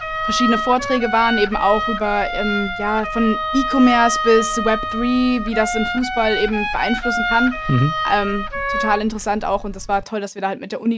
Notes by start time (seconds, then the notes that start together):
0.00 D#5
0.77 C#5
0.99 F#5
1.51 D#5
2.02 F5
3.02 D#5
5.51 F5
6.01 F#5
6.52 G#5
6.76 F#5
7.01 F5
7.50 D#5
8.50 C#5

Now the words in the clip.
verschiedene Vorträge waren, eben auch über, ähm, ja, von E-Commerce bis Web3, wie das im Fußball eben beeinflussen kann. Mhm. Ähm, total interessant auch und das war toll, dass wir da halt mit der Uni